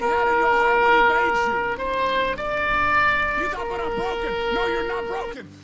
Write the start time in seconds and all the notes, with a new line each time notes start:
0.00 A#4
1.77 C5
2.37 D5
3.57 A#4